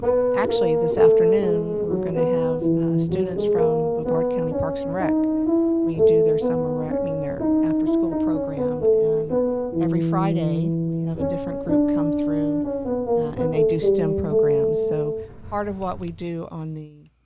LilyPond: \new Staff \with { instrumentName = "tuba" } { \time 4/4 \tempo 4 = 126 b4 ais4 a4 gis4 | fis8 b4 e4 fis8 gis8 ais8~ | ais8 b4 cis'4 dis'4 e'8~ | e'8 a4 b4 cis'4 dis'8~ |
dis'8 e'8 dis'8 cis'8 b8 a4 b8~ | b8 e2. cis'8~ | cis'8 d'2 cis'8 b8 ais8 | b8 a8 g4 a2 | }